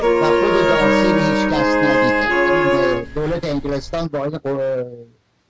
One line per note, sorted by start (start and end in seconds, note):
0.00 0.38 A#3
0.00 0.77 F4
0.00 1.52 A#4
0.00 1.51 C#5
0.40 0.77 G#3
0.77 1.52 G3
0.77 2.26 D#4
1.51 2.27 G#3
1.51 3.06 G#4
1.51 2.26 C5
2.26 3.02 C#3
2.26 3.01 F4
2.26 3.05 C#5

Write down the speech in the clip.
و خود دارسی رو هیچ کس ندیده. این دولت انگلستان با این